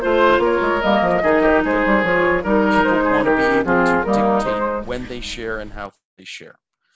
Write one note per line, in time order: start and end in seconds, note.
0.00 0.38 A3
0.00 0.81 F4
0.00 0.40 C5
0.00 0.42 C5
0.38 0.58 A#3
0.38 1.22 A#4
0.38 0.81 C#5
0.61 0.81 G#3
0.81 1.01 G3
0.81 1.21 A#3
0.81 1.62 D#5
1.01 1.21 F3
1.22 1.63 D#3
1.22 2.03 D#4
1.22 1.42 G#4
1.42 1.62 G4
1.64 1.85 G#3
1.64 2.43 G#4
1.64 2.03 C5
1.85 2.03 G3
2.03 2.43 F3
2.03 2.43 F4
2.03 2.43 C#5
2.43 2.84 G3
2.43 3.44 D#4
2.43 3.03 A#4
2.43 2.84 A#4
2.84 3.24 G#3
2.84 3.22 C5
3.04 3.24 G#4
3.22 3.64 D#3
3.22 3.64 G4
3.22 3.63 A#4
3.44 3.63 C#4
3.63 4.04 F3
3.63 4.03 C4
3.63 4.05 F4
3.63 4.03 G#4
4.03 4.44 G3
4.03 4.43 A#3
4.03 4.86 D#4
4.03 4.43 A#4
4.43 4.83 G#3
4.43 4.84 G#3
4.43 4.84 C5